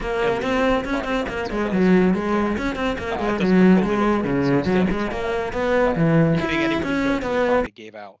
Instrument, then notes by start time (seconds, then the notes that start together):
cello
0.01 A#3
0.41 C4
0.85 C#4
1.03 C4
1.28 A#3
1.50 G#3
1.71 F#3
2.14 G#3
2.57 C#4
2.75 C4
2.98 A#3
3.19 G#3
3.40 F#3
3.82 G#3
4.23 C#3
4.65 F#3
4.91 G#3
5.11 A#3
5.52 B3
5.95 E3
6.39 E4
6.83 C#4
7.21 B3